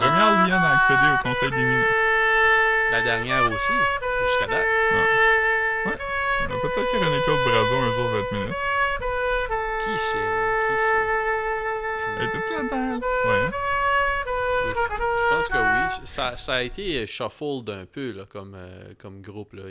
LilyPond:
\new Staff \with { instrumentName = "oboe" } { \time 4/4 \tempo 4 = 120 e'4 fis'4. b'8 a'4~ | a'2~ a'8 d''8 cis''4 | b'4 a'2. | cis''4 b'2.~ |
b'4 cis''4 b'4 a'4~ | a'1~ | a'2 b'4 cis''4~ | cis''8 b'4 ais'16 gis'16 ais'4 fis'4 | }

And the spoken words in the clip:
première lionne à accéder au Conseil des ministres. La dernière aussi, jusqu'à date. Ah. Ouais. Euh, Peut-être que René-Claude Brazo un jour va être ministre. Qui sait, man? Qui sait? Hey, Étais-tu là-dedans, elle? Ouais, hein? Euh, Je, je pense que oui. Ça, ça a été shuffled un peu, là, comme, euh, comme groupe, là.